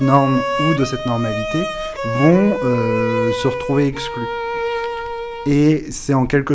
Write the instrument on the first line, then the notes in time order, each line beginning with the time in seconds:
violin
0.00 C#5
0.78 D#5
1.95 C#5
2.32 B4
3.93 A#4